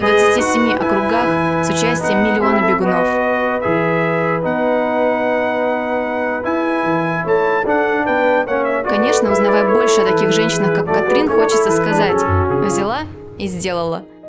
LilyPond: <<
  \new Staff \with { instrumentName = "trumpet" } { \time 4/4 \tempo 4 = 149 dis''4 fis''4 gis''2~ | gis''4 fis''4 e''4 dis''4~ | dis''4 e''2 fis''4~ | fis''1 |
gis''2 a''4 fis''4 | g''4 fis''8 e''8 d''4 e''8 d''8 | cis''4 b'2 d''4 | cis''4 b'4 a'4 gis'4 | }
  \new Staff \with { instrumentName = "horn" } { \time 4/4 b'1~ | b'2 g'8 a'8 b'4~ | b'1~ | b'1~ |
b'2 cis''4 a'4 | b'4 cis''4 b'2~ | b'8 a'4. gis'4 fis'4 | e'8 a'4 gis'4 fis'4 f'8 | }
  \new Staff \with { instrumentName = "trombone" } { \time 4/4 gis'4 fis'4 e'2~ | e'4 dis'4 e'4 fis'4~ | fis'4 gis'2 dis'4~ | dis'1 |
e'2. d'4~ | d'4 cis'4 fis'4 e'4~ | e'2. a8 b8 | cis'16 d'16 e'4 d'8 cis'2 | }
  \new Staff \with { instrumentName = "tuba" } { \time 4/4 gis4 dis'4 e'4 e4~ | e4 b4 c'4 b4~ | b4 e2 b4~ | b1 |
e'4 e4 a4 d'4 | b4 ais4 b8 a8 gis4 | a4 e2 fis8 gis8 | a4 e4 fis8 fis,8 cis4 | }
>>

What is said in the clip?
в 27 округах с участием миллиона бегунов. Конечно, узнавая больше о таких женщинах, как Катрин, хочется сказать «взяла и сделала.